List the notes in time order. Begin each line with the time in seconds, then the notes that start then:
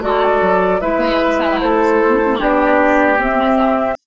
0.00 G#3 F#4 A4 D5
0.41 F#3
0.80 G#3 E4 B4 E5
1.60 A3 A4 C5
2.37 B3 D4 G4 D5
3.18 C4 E5